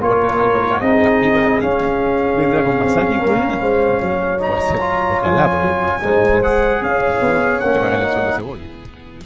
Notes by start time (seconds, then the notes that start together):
0.00 A#3 F4 A#4 C#5
0.80 C4 D#4 G#4 D#5
1.61 C#4 F5
2.82 C4
3.19 A#3 A#4
3.61 G#3 C5
4.01 F#3 C#5
4.38 D#4 A#5
4.79 F4
5.23 F3 G#5
5.61 F#3
6.00 G#3 D#4 C5
6.42 G#4 F#5
6.81 C#4 C#5 F5
7.20 B3
7.59 A#3 C#4 F#5
8.01 D#4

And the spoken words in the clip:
mejor te dan algo de, la, de las pipas de Einstein. ¿Vendrá con masaje incluido? Puede ser. Ojalá, pero 90 lucas. No. Que pagarle el sueldo a cebolla.